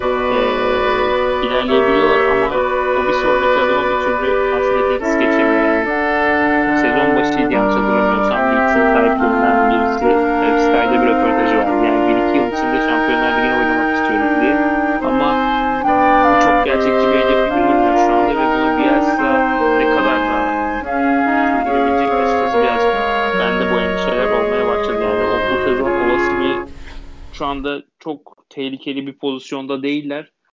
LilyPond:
<<
  \new Staff \with { instrumentName = "flute" } { \time 4/4 \tempo 4 = 72 d''2 e''4 d''4~ | d''2 e''4 fis''4~ | fis''4 d''4 e''4 f''4~ | f''2. g''4~ |
g''2 gis''4 g''8 f''8 | dis''4 f''4 g''2 | gis''4 f''2. | dis''2. cis''4 | }
  \new Staff \with { instrumentName = "oboe" } { \time 4/4 b'2 cis''4 b'4~ | b'2 a'2~ | a'4 ais'4 g'4 f'4 | ais'4. a'8 ais'2~ |
ais'2 c''4 d''4 | c''4. ais'4. c''4~ | c''4 gis'4 cis''2~ | cis''2 c''4 gis'4 | }
  \new Staff \with { instrumentName = "clarinet" } { \time 4/4 fis'2 g'4 fis'4~ | fis'4 g'4 e'4 d'4~ | d'2 c'2 | d'4 dis'4 f'4 dis'4~ |
dis'2. d'4 | g'4 f'4 dis'2~ | dis'4 cis'4 gis'4 ais'4~ | ais'4 gis'4. fis'8 f'4 | }
  \new Staff \with { instrumentName = "bassoon" } { \time 4/4 b,4 b4 ais4 b4~ | b2 cis'4 d'4 | d4 g4 c'8 ais8 a4 | ais4 c'4 d'4 dis'4~ |
dis'4 d'4 c'4 b4 | c'4 d'4 dis'8 d'8 c'8 ais8 | gis4 cis'8 dis'8 cis'8 c'8 ais8 gis8 | fis4 gis4 gis,4 cis4 | }
>>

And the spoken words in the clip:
e, ilerleyebiliyorlar ama o bir sonraki adımı bir türlü aslında Leeds geçemiyor. Yani sezon başıydı yanlış hatırlamıyorsam Leeds'in sahiplerinden birisi e, Sky'da bir röportajı vardı. Yani bir iki yıl içinde Şampiyonlar Ligi'ni oynamak istiyoruz diye. Ama bu çok gerçekçi bir hedef gibi durmuyor şu anda ve bunu Bielsa ne kadar daha sürdürebilecek açıkçası birazcık bende bu endişeler olmaya başladı. Yani o bu sezon olası bir şu anda çok tehlikeli bir pozisyonda değiller